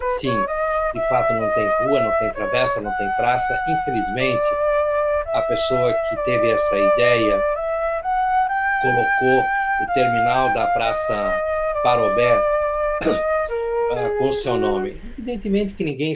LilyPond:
\new Staff \with { instrumentName = "flute" } { \time 4/4 \tempo 4 = 129 b'8 cis''8 dis''4 e''4 dis''4 | e''4 cis''4 fis''2~ | fis''4 d''2~ d''16 e''8.~ | e''4~ e''16 d''2~ d''8.~ |
d''16 e''4 fis''4 g''4.~ g''16~ | g''4~ g''16 f''4 g''8 f''8 dis''8.~ | dis''4~ dis''16 d''2~ d''8. | dis''4 ais'4 gis'4 fis'4 | }